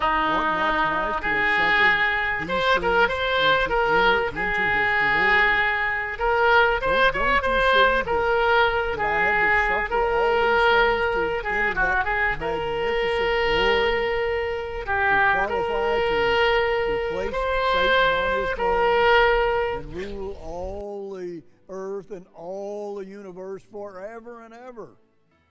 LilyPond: \new Staff \with { instrumentName = "oboe" } { \time 4/4 \tempo 4 = 97 dis'2 gis'2 | c''8 ais'8 c''4 ais'4 gis'4~ | gis'2 ais'4 c''8 cis''8 | c''4 ais'4. gis'4. |
ais'2~ ais'8 gis'8 fis'8 gis'8 | ais'1 | g'4 ais'2. | c''2 ais'2 | }